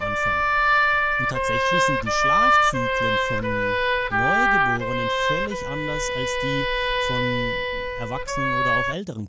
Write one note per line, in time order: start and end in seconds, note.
0.00 1.34 D5
1.34 2.03 C5
2.05 2.73 D5
2.73 3.42 C5
3.42 4.10 B4
4.10 4.79 G4
4.79 5.48 C5
5.50 8.25 B4
8.26 8.94 C#5